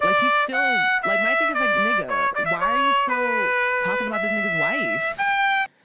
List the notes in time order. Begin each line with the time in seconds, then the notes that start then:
0.00 D5
0.51 F#5
1.02 E5
1.54 D5
2.08 C#5
2.35 D5
2.45 E5
2.60 C#5
3.08 B4
4.12 E5
5.17 G5